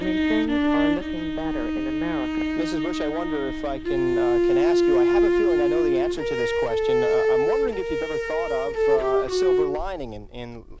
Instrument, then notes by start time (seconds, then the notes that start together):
viola
0.00 D#4
0.48 D4
1.00 D#4
3.84 F4
6.19 A#4
6.68 A4
7.72 A#4
8.75 A4
9.01 G4
9.27 F#4